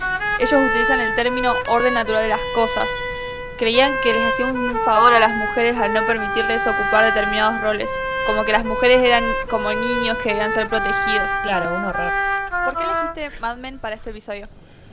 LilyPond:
\new Staff \with { instrumentName = "oboe" } { \time 4/4 \tempo 4 = 146 fis'8 gis'8 a'2 b'4 | cis''4 b'2.~ | b'4 c''2 b'8 a'8 | gis'2 a'4 g'4~ |
g'2. c''4~ | c''4 b'4 c''4 b'4~ | b'4 a'4 g'2 | f'4 g'4. f'8 e'4 | }